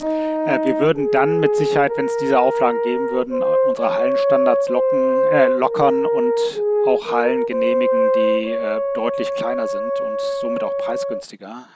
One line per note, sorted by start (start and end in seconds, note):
0.00 0.92 D#4
0.94 1.87 G#4
1.87 3.28 A#4
3.30 3.76 C5
3.76 4.67 C#5
4.67 5.61 C5
5.62 6.53 A#4
6.53 7.00 G#4
7.05 7.50 A#4
7.50 8.43 C5
8.43 11.24 C#5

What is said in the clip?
Äh, wir würden dann mit Sicherheit, wenn es diese Auflagen geben würden, unsere Hallenstandards locken, äh, lockern und auch Hallen genehmigen, die äh, deutlich kleiner sind und somit auch preisgünstiger.